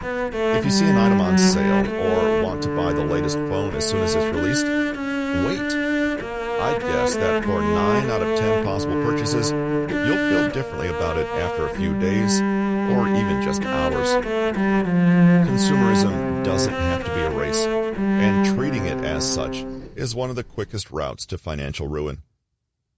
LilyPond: \new Staff \with { instrumentName = "cello" } { \time 4/4 \tempo 4 = 97 b8 a8 g4 fis8 g8 a4 | d2 a4 d'4 | cis'4 d'4 ais4 b8 a8 | gis4 a4 d2 |
d'4 ais2 g4~ | g2 c'8 b8 a8 g8 | f4 g4 c4 c'8 ais8 | a4 g4 c2 | }